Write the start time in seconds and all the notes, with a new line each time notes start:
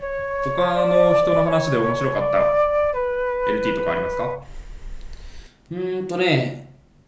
0.00 C#5
0.74 D5
1.45 C#5
2.19 D5
2.93 B4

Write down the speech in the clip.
ど。他の人の話で面白かった LT とかありますか？うーんとね